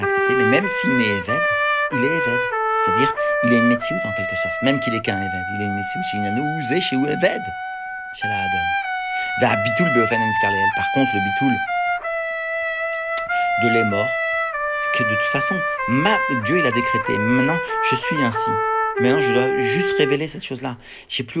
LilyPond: \new Staff \with { instrumentName = "trumpet" } { \time 4/4 \tempo 4 = 95 g'4 b'4 d''4 b'4 | a'4 d''4 e''2 | fis''1~ | fis''4 g''4 fis''4 e''4 |
a''4 g''4. f''8 e''4~ | e''4 f''4 e''4 d''4~ | d''4 c''4 d''8 c''8 b'4 | a'8 b'16 c''16 a'4 g'2 | }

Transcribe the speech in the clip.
accepté. Mais même s'il n'est Eved, il est Eved. C'est-à-dire, il est une Metsiout en quelque sorte. Même qu'il est qu'un Eved. Il est une Metsiout chez Ouzé, chez Eved. Chez la Adon. Bitul Par contre, le Bitoul de les morts, que de toute façon, Dieu, il a décrété. Maintenant, je suis ainsi maintenant, je dois juste révéler cette chose-là. J'ai plus